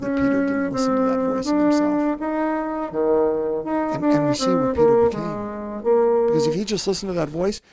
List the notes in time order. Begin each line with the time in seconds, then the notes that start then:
0.00 C#4
0.72 C4
1.44 D4
2.19 D#4
2.91 D#3
3.64 D#4
4.00 D4
4.38 C4
4.75 A#3
5.11 G#3
5.83 A#3